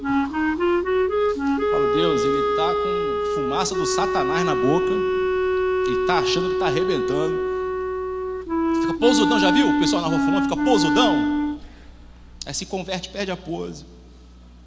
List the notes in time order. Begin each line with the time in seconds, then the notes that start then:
0.00 C#4
0.30 D#4
0.56 F4
0.83 F#4
1.08 G#4
1.35 C#4
1.58 G#4
3.70 F#4
8.46 E4
8.97 D4
10.02 C#4
10.52 D4